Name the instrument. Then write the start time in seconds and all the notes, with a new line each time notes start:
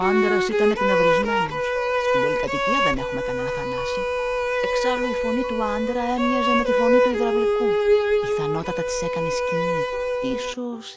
violin
0.01 F#4
0.51 G#4
0.76 B4
1.23 A#4
1.50 B4
2.47 C#5
2.96 B4
6.16 C#5
6.65 B4
7.13 G#4
8.63 B4